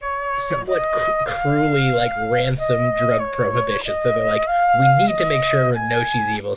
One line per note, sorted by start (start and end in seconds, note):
0.01 0.65 C#5
0.67 1.25 D#5
1.25 2.53 F5
2.57 3.18 D#5
3.18 3.82 C#5
3.85 4.47 D#5
4.47 5.07 F5
5.07 5.71 D#5
5.74 6.38 G#5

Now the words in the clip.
somewhat cr- cruelly like ransom drug prohibition. So they're like, we need to make sure everyone knows she's evil.